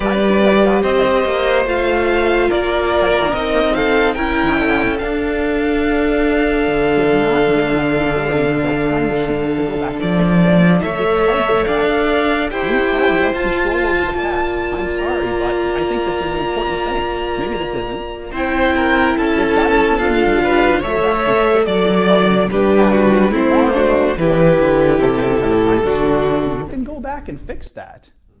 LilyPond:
<<
  \new Staff \with { instrumentName = "violin" } { \time 4/4 \tempo 4 = 72 d''4 dis''4 f''4 d''4 | dis''8 f''8 g''4 f''2~ | f''1 | d''4 e''4 f''4 g''4 |
a''2 ais''2~ | ais''2 g''4 a''4 | f''4 e''4 d''4 b'4 | c''4 b'4 a'2 | }
  \new Staff \with { instrumentName = "violin" } { \time 4/4 b'4 c''2 ais'4~ | ais'8 a'8 ais'8 a'2~ a'8~ | a'1~ | a'4 cis''4 d''4 c''4~ |
c''4 d''2.~ | d''2 c''8 ais'8 a'4~ | a'8 b'8 cis''4 d''4 g'8 fis'8 | e'8 fis'8 g'2 fis'4 | }
  \new Staff \with { instrumentName = "viola" } { \time 4/4 g'2 f'2 | dis'4 e'4 d'2~ | d'1~ | d'4 a'2 g'4 |
f'1~ | f'2 e'2 | f'4 a'2 d'4 | c'8 d'8 e'2 d'4 | }
  \new Staff \with { instrumentName = "cello" } { \time 4/4 g4 c'8 ais8 a4 ais4 | c'4 cis'4 d'2 | d1 | f4 a4 d'4 e'4 |
f'4 ais2.~ | ais2 c'4 cis'4 | d'4 a4 fis4 g4 | a4 e8 d8 c8 a,8 d4 | }
>>